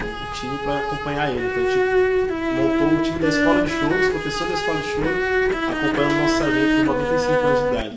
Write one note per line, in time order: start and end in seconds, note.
0.00 1.37 G#4
1.38 2.29 F#4
2.29 3.20 E4
3.21 3.67 D4
3.67 3.90 E4
3.90 4.11 F#4
4.11 5.03 G#4
5.04 5.50 F#4
5.53 5.72 E4
5.72 5.95 D#4
5.97 6.42 E4
6.42 6.86 D#4
6.86 7.77 B3